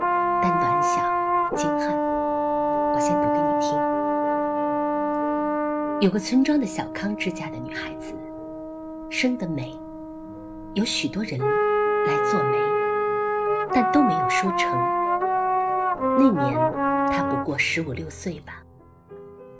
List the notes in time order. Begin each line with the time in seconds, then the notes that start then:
0.00 F4
1.54 D4
6.07 D#4
11.40 G#4
13.69 F#4
14.45 F4
15.20 F#4
15.96 C4
16.33 C#4
16.52 D#4
16.72 C#4